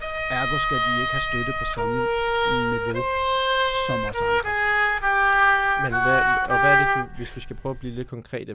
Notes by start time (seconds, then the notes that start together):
0.00 D#5
1.76 A#4
2.94 C5
4.13 A#4
4.43 G#4
5.01 G4
5.91 F#4
6.48 G4